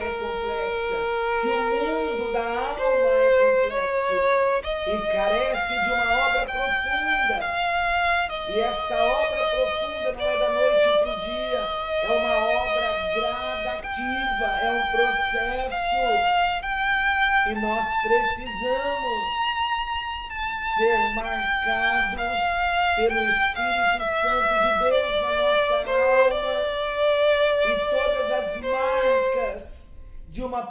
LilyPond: \new Staff \with { instrumentName = "violin" } { \time 4/4 \tempo 4 = 65 ais'2. c''4 | cis''4 dis''4 f''4 g''4 | f''4 dis''2 d''4 | dis''2. g''4~ |
g''4 f''4 g''4 a''4 | ais''2 a''4 g''4 | f''4 g''8 f''8 e''4 d''4 | c''8 d''2~ d''8 c''4 | }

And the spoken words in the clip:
é complexa, que o mundo da alma é complexo e carece de uma obra profunda e esta obra profunda não é da noite para o dia, é uma obra gradativa, é um processo. E nós precisamos ser marcados pelo Espírito Santo de Deus na nossa alma e todas as marcas de uma